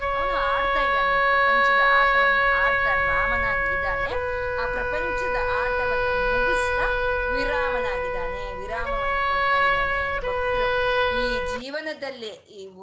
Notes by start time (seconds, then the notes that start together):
0.00 C#5
4.10 B4
8.85 C#5
10.22 B4